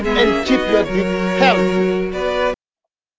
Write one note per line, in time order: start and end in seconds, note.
0.00 0.21 G#3
0.00 0.23 B3
0.00 0.44 G#4
0.00 0.46 E5
0.23 0.45 A#3
0.23 0.44 C#4
0.45 0.87 B3
0.45 0.66 D#4
0.45 0.66 F#4
0.45 0.83 D#5
0.66 0.87 E4
0.66 0.86 G#4
0.83 2.12 F#3
0.83 2.54 F#4
0.83 2.12 A#4
0.83 2.09 C#5
2.12 2.54 B3
2.12 2.54 B4
2.12 2.54 D5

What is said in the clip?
and keep your dick healthy.